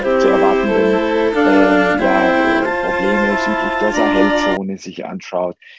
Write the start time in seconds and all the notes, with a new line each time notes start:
0.00 C4 E4 G4 C5
0.67 A3 A4
1.32 D4 F5
1.98 C4 E4 C5 G5
2.60 F4 A5
3.27 E4
3.91 D4 D5 A#5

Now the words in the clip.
zu erwartenden ähm, ja, äh, Probleme südlich der Sahelzone sich anschaut,